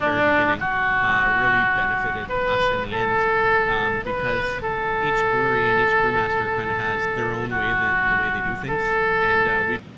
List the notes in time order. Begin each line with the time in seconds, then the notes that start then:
0.00 D4
0.60 F#4
2.28 B4
2.91 A4
4.05 B4
4.62 A4
7.49 F#4
8.67 A4